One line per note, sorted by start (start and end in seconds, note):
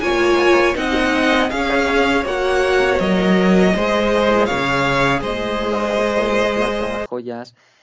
0.00 0.74 A#3
0.00 0.74 F4
0.00 0.76 C#5
0.00 0.74 G#5
0.74 1.50 C4
0.74 1.48 D#4
0.74 1.52 D#5
0.74 1.49 F#5
1.49 2.24 C#4
1.49 2.23 G#4
1.49 3.75 C#5
1.49 2.23 F5
2.24 2.98 A#3
2.24 2.99 F#4
2.24 2.99 F#5
2.99 3.73 F#3
2.99 3.74 A#4
2.99 4.46 D#5
3.75 4.49 G#3
3.75 7.06 G#4
3.75 4.45 C5
4.45 5.21 C#3
4.45 5.19 C#5
4.45 5.20 F5
5.21 7.06 G#3
5.21 7.06 C5
5.21 7.06 D#5